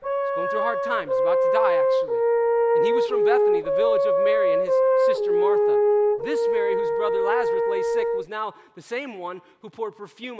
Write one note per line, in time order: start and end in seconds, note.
0.02 1.06 C#5
1.07 2.08 C5
2.08 3.08 A#4
3.08 3.60 G#4
3.63 4.66 C#5
4.66 5.14 C5
5.14 6.18 G#4
6.19 8.26 A#4